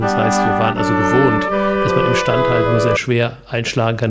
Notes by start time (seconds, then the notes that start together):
0.00 G3 B3 D4 G4
0.73 F#3 D4 A4 D5
1.48 G3 G4 B4
1.85 F3
2.26 E3 G#4 E5
2.64 D5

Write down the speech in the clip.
Das heißt, wir waren also gewohnt, dass man im Stand halt nur sehr schwer einschlagen kann.